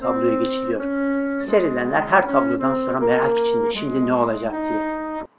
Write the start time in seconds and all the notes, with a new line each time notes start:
0.00 C4
0.76 C#4
1.47 G#3
2.23 C#4
2.59 C4
2.99 A#3
3.74 G#3
4.50 D#4